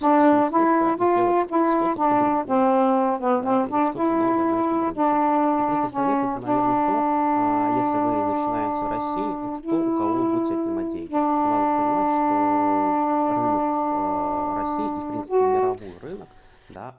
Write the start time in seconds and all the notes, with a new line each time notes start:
0.01 D4
0.50 E4
0.96 F4
1.48 E4
1.95 D4
2.46 C4
3.19 B3
3.43 C4
3.68 D4
3.93 E4
4.93 D4
5.90 C#4
6.42 D4
9.59 E4
11.07 D4
15.27 F#4